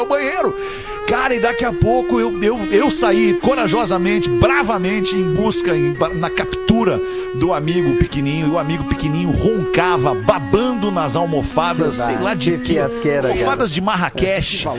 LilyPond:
\new Staff \with { instrumentName = "viola" } { \time 4/4 \tempo 4 = 141 g'2 gis'4 ais'4 | f'2 dis'4 f'4 | dis'4 f'2 fis'4~ | fis'4 f'4 fis'2~ |
fis'2 f'4 cis'4~ | cis'2 fis'2 | cis'2. b4~ | b2 ais4 fis4 | }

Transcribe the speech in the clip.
ao banheiro. Cara, e daqui a pouco eu, eu, eu saí corajosamente, bravamente, em busca, em- na captura do amigo pequenininho, e o amigo pequenininho roncava, babando nas almofadas, Que sei lá de que Almofadas de Marrakech,